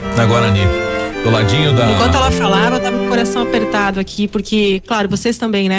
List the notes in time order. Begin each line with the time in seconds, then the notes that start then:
0.00 G3 A#3 A#4 E5
0.54 A3 F4 C5 F5
0.85 D#4
1.11 B3 D4 G4 G5
1.40 F5
1.67 C4 E5
2.22 F3 A4 D5
2.49 B3
2.66 A3
2.76 G3 B3 G4
3.31 C3 E4 C5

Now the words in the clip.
Na Guarani do ladinho da. Enquanto ela falava, eu tava com o coração apertado aqui, porque, claro, vocês também, né?